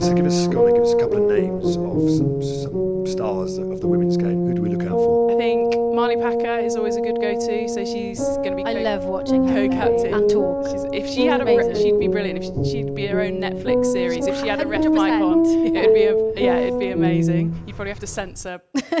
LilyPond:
\new Staff \with { instrumentName = "tuba" } { \time 4/4 \tempo 4 = 110 f4 ais4 gis8 fis8 f8 dis8 | cis4 fis2 f4~ | f4 ais2.~ | ais2. cis'4~ |
cis'4 c'4 ais8 gis8 cis'4~ | cis'8 b8 ais8 gis8 fis4 cis4 | fis4 b4 cis'4 dis'4 | e'4 a4 b4 e4 | }